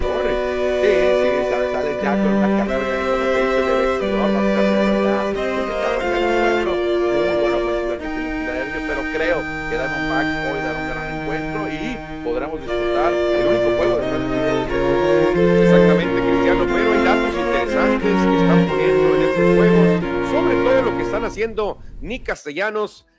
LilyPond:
<<
  \new Staff \with { instrumentName = "violin" } { \time 4/4 \tempo 4 = 90 d''1 | e''2 d''2 | dis''4 f''4 d''2 | g''1~ |
g''2. d''4~ | d''4 dis''4 cis''4 c''4 | ais'4 f''4 cis''8 c''8 ais'4 | c''2 ais'2 | }
  \new Staff \with { instrumentName = "violin" } { \time 4/4 b'1 | c''2 b'2 | c''2 ais'2~ | ais'1~ |
ais'1~ | ais'4. a'8 ais'4 a'4 | f'2. ais'4~ | ais'4 a'4 f'2 | }
  \new Staff \with { instrumentName = "viola" } { \time 4/4 fis'2. g'4~ | g'1~ | g'4 f'2. | dis'1~ |
dis'2. f'4~ | f'4 dis'4 f'4. dis'8 | cis'4 c'4 ais8 c'8 cis'4 | fis'4 f'8 dis'8 cis'2 | }
  \new Staff \with { instrumentName = "cello" } { \time 4/4 b2. g4 | c'2 g2 | c'8 ais8 a4 ais2 | dis'2 dis2~ |
dis2. ais4 | ais,4 c4 cis8 dis8 f4 | ais,4 a4 ais8 gis8 fis8 f8 | dis4 f4 ais,2 | }
>>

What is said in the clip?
torre. Sí, sí, sales ya con una carrera, como se dice, de vestidor, vas perdiendo ya desde que arranca el encuentro muy buena ofensiva que tiene Filadelfia, pero creo que Diamondbacks hoy dará un gran encuentro y podremos disfrutar el único juego de grandes ligas que tenemos para hoy. Exactamente, Cristiano, pero hay datos interesantes que están poniendo en estos juegos, sobre todo lo que están haciendo Nick Castellanos